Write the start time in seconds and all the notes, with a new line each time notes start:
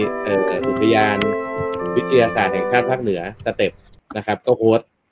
0.00 B3 E4 G4 D5
0.28 D4
0.59 C4 E5
1.18 A3 A4
1.78 F3 D5
2.36 G3 B3 G4
2.68 F4